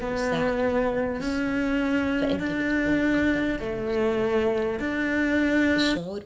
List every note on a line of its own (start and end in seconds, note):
0.00 1.20 B3
1.20 2.39 C#4
2.39 3.59 D4
3.59 4.79 A3
4.79 5.97 D4